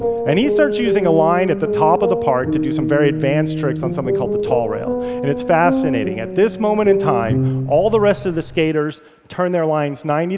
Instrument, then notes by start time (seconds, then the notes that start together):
tuba
0.00 A#3
0.43 G#3
0.83 G3
1.63 G#3
2.00 A#3
2.43 D#3
3.81 F3
4.05 G3
4.24 G#3
4.46 A#3
4.84 B3
5.62 C4
6.01 F#3
6.84 G3
7.28 C3